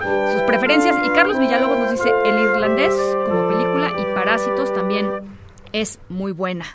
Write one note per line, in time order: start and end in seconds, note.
0.00 0.68 G3
0.00 0.34 D4
0.00 0.64 B4
0.00 0.65 G5
0.34 0.64 E4
0.64 1.31 D4
0.64 1.29 F4
0.64 0.97 A4
0.64 1.29 F5
1.01 1.32 B4
1.29 1.63 C4
1.29 1.96 E4
1.29 3.92 C5
1.29 1.94 G5
1.63 1.96 A#3
1.96 2.62 A3
1.96 2.61 F4
1.96 2.62 F5
2.62 3.27 G3
2.62 3.27 G4
2.62 2.95 E5
2.97 5.25 D5
3.27 3.93 F3
3.27 3.92 A4
3.92 5.24 G3
3.92 5.22 G4
3.92 5.24 B4